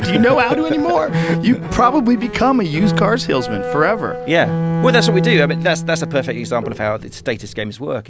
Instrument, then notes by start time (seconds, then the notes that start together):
double bass
0.00 B3
1.08 E3
1.67 F#3
2.21 G#3
2.78 E3
3.31 B3
4.40 E3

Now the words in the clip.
Do you know how to anymore? You probably become a used car salesman forever. Yeah. Well, that's what we do. I mean, that's that's a perfect example of how the status games work.